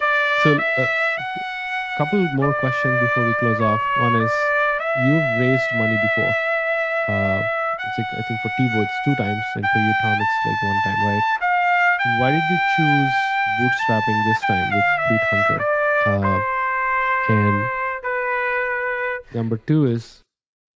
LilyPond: \new Staff \with { instrumentName = "trumpet" } { \time 4/4 \tempo 4 = 100 d''4 e''4 fis''2 | d''2 cis''4 d''4 | e''1~ | e''4 fis''2. |
g''4 a''2 f''4 | g''2. a''4 | g''8 f''8 e''4 d''4 c''4~ | c''2 b'2 | }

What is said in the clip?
So a uh, couple more questions before we close off. One is you've raised money before. Uh it's like i think for Thibaut it's two times and for you tom it's like one time right? And why did you choose bootstrapping this time with Tweet Hunter? Uh and number two is